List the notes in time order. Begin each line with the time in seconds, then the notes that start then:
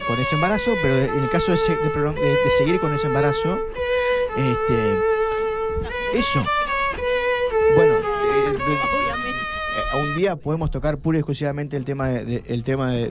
0.00 C#5
0.52 B4
1.07 A4
2.16 B4
2.66 A4
3.75 B4
4.29 A4
5.89 B4
6.16 C#5
6.45 D5
6.67 C#5
6.97 B4
7.50 A4
8.01 G#4
8.59 C#5
9.12 D#5